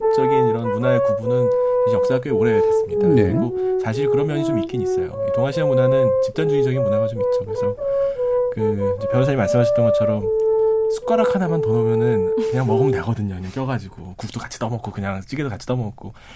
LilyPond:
\new Staff \with { instrumentName = "horn" } { \time 4/4 \tempo 4 = 147 a'4. b'8 cis''4 b'4~ | b'4. a'4. gis'4 | e'8 fis'4 gis'4 e'4 fis'8~ | fis'8 cis''4 c''2 gis'8~ |
gis'8 cis''4 b'8. a'16 b'8 cis''4 | b'4 a'8 b'8 cis''4 d''4~ | d''4 a'2 b'4 | a'2. g'4 | }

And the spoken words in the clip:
적인 이런 문화의 구분은 사실 역사가 꽤 오래됐습니다. 네. 그리고 사실 그런 면이 좀 있긴 있어요. 이 동아시아 문화는 집단주의적인 문화가 좀 있죠. 그래서 그 이제 변호사님 말씀하셨던 것처럼 숟가락 하나만 더 넣으면은 그냥 먹으면 되거든요. 그냥 껴가지고 국도 같이 떠먹고 그냥 찌개도 같이 떠먹고